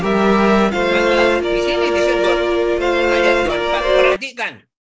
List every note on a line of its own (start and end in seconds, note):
0.00 0.72 G3
0.00 0.69 G4
0.00 0.71 A#4
0.00 0.71 E5
0.70 1.40 A3
0.70 3.81 F4
0.70 1.42 C5
0.70 1.40 F5
1.40 2.76 A#3
1.40 2.78 A#4
1.40 2.80 D5
2.76 3.45 A3
2.76 3.47 C5
2.76 3.49 F5
3.47 4.16 A#3
3.47 3.81 A#4
3.47 4.16 D5
3.81 4.16 F#4
3.81 4.15 C5